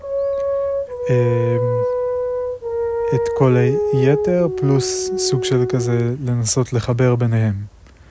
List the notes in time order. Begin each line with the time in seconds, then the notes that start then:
0.00 C#5
0.87 B4
2.62 A#4
3.47 G#4
4.36 F#4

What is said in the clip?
אה, את כל היתר פלוס סוג של כזה לנסות לחבר ביניהם.